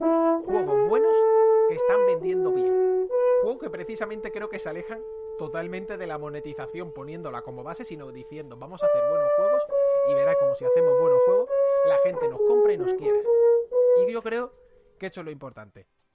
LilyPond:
\new Staff \with { instrumentName = "horn" } { \time 4/4 \tempo 4 = 136 e'4 fis'8 gis'8 a'2 | b'4 fis'2 b'4 | a'1~ | a'1~ |
a'1 | d''2 cis''2 | b'2 cis''4. b'16 ais'16 | gis'4 fis'8 gis'8 ais'4 b'4 | }